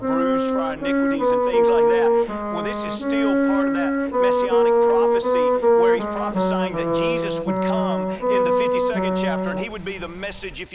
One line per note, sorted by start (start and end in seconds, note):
0.00 0.74 C4
0.80 1.17 C#4
1.18 1.51 B3
1.51 2.25 A#3
2.27 2.98 G#3
2.98 4.09 C#4
4.11 4.48 B3
4.48 5.21 A#3
5.21 5.58 B3
5.61 5.97 A#3
5.97 6.33 G#3
6.33 6.70 F#3
6.71 7.45 E3
7.45 8.19 F#3
8.19 8.93 B3
8.93 9.67 F#3